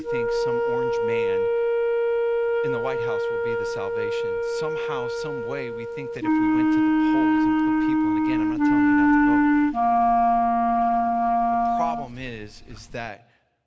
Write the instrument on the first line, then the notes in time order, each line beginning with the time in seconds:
clarinet
0.00 A#4
6.21 D#4
8.56 D4
9.72 A#3